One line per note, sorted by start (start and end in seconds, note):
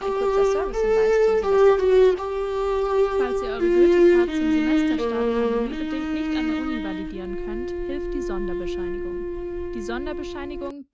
0.01 0.72 G4
0.73 1.43 A4
1.43 1.78 G4
1.79 2.14 F#4
2.18 3.59 G4
3.59 4.27 F4
4.27 4.98 D#4
4.98 5.69 A#3
5.71 7.13 D#4
7.13 10.70 F4